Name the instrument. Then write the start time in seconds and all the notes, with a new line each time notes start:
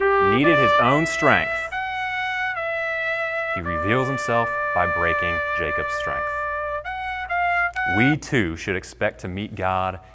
trumpet
0.00 G4
0.42 D5
0.84 E5
1.71 F#5
2.55 E5
3.64 D5
6.84 F#5
7.29 F5
7.74 F#5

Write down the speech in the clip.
needed his own strength, he reveals himself by breaking Jacob's strength. We too should expect to meet God